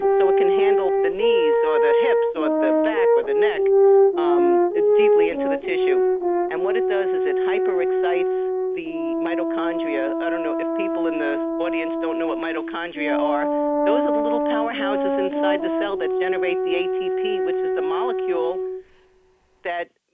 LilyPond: \new Staff \with { instrumentName = "horn" } { \time 4/4 \tempo 4 = 102 g'2 ais'2 | dis'4 ais'8 gis'8 g'4 f'4 | gis'4 cis'8 fis'4 f'8 fis'4~ | fis'2. e'4~ |
e'1~ | e'2 d'2~ | d'4 cis'4 d'8 e'8 fis'4~ | fis'1 | }